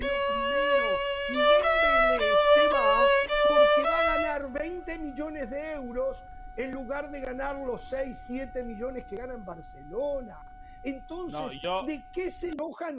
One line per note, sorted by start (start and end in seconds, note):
0.01 1.34 C#5
1.34 1.61 D5
1.63 2.17 E5
2.19 2.71 D5
2.71 3.26 C#5
3.29 3.83 D5
3.84 4.38 E5
4.38 12.53 F#5